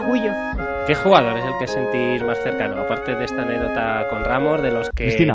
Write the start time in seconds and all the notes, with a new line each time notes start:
0.00 C4 D#4 D#5 G#5
0.55 C#4 G#4 C#5 F5
1.10 F#3 F#4 A#5
1.39 F4
1.64 G#3 D#4 C5 G#5
2.18 A#3 A#4 C#5 F#5
2.47 C4
2.74 C#4 G#4 F5
3.01 F#5
3.26 C4 D#5 G#5
3.84 C#4 C#5 F5
4.37 A#3 A#4 F#5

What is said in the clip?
orgullo. ¿Qué jugador es el que sentir más cercano? Aparte de esta anécdota con Ramos, de los que Cristina.